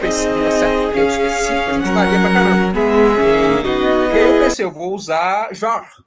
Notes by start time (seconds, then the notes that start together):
0.00 C4 D#4 G#4 D#5
0.92 C#4 F5
1.79 F#3 A#4 F#5
2.72 G#3 B3 G#4 E5
3.16 A#3 C#4
3.63 B3 D#4 F#4 D#5
4.09 E4 G#4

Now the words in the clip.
de um certo tempo específico, a gente varia pra caramba. E, e aí eu pensei, eu vou usar Jar,